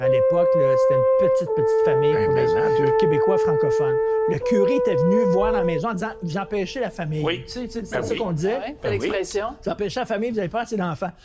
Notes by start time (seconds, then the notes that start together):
0.00 C5
1.46 A4
4.41 B4
5.85 A4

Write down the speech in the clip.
À l'époque, c'était une petite, petite famille Ben, pour des. Québécois francophones. Le curé était venu voir dans la maison en disant Vous empêchez la famille. Oui. Tu sais, tu sais, c'est Ben ça oui. qu'on disait. Ah ouais, Ben oui. l'expression. Vous empêchez la famille, vous n'avez pas assez d'enfants.